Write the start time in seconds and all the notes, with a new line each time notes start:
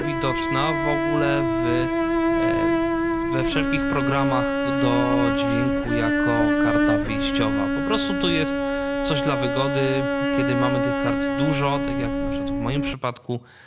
0.00 E4
3.51 C#4
5.87 D4
7.07 C#4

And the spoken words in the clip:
widoczna w ogóle w, e, we wszelkich programach do dźwięku jako karta wyjściowa. Po prostu tu jest coś dla wygody, kiedy mamy tych kart dużo, tak jak na przykład w moim przypadku,